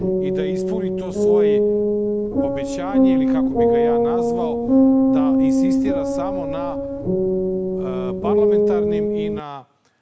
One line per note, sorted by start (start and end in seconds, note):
0.00 1.13 F#3
1.13 2.31 G#3
2.34 2.92 C#4
2.92 3.51 C4
3.55 4.67 A#3
4.67 5.84 C4
5.86 7.03 C#4
7.05 8.22 F#3
8.22 9.40 G#3